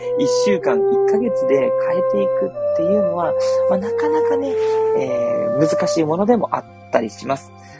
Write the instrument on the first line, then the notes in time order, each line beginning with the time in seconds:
horn
0.00 B4
0.60 G4
1.24 C5
2.54 D5
3.19 C5
3.81 A#4
4.44 A4
5.06 D5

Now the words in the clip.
1週間、1ヶ月で変えていくっていうのは、まあ、なかなかね、えー、難しいものでもあったりします。